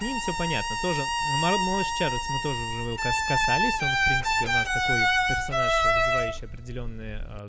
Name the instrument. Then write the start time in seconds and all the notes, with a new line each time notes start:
violin
0.00 A#5
2.97 A5
3.79 G5
4.24 A5
4.46 G5
4.65 F#5
5.51 E5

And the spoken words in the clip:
ним все понятно. Тоже малыш Чарльз, мы тоже уже его кас- касались. Он, в принципе, у нас такой персонаж, вызывающий определенную а,